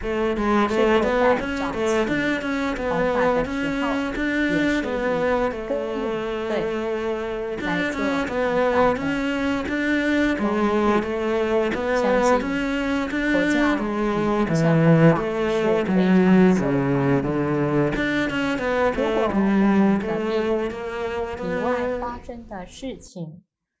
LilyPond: \new Staff \with { instrumentName = "cello" } { \time 4/4 \tempo 4 = 87 a8 gis8 a8 b8 cis'8 a8 d'8 cis'8 | b4 cis'4 d'4 b4 | a2. d'8 cis'8 | b4 cis'4 d'4 gis4 |
a4 b4 cis'4 d'4 | gis4 e4 a4 fis4 | cis4 d4 d'8 cis'8 b8 a8 | g4 a4 ais4 b4 | }